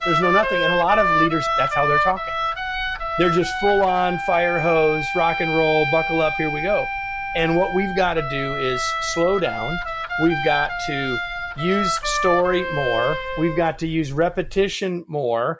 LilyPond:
\new Staff \with { instrumentName = "oboe" } { \time 4/4 \tempo 4 = 140 e''8 d''8 c''4 d''4 e''4 | d''4 e''4 fis''4 e''4 | fis''4 g''2.~ | g''1~ |
g''2. e''4~ | e''2 f''4 e''8 f''8 | g''4 f''2 e''4 | d''4 c''2. | }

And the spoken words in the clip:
There's no nothing. And a lot of leaders, that's how they're talking. They're just full on fire hose, rock and roll, buckle up, here we go. And what we've got to do is slow down. We've got to use story more. We've got to use repetition more.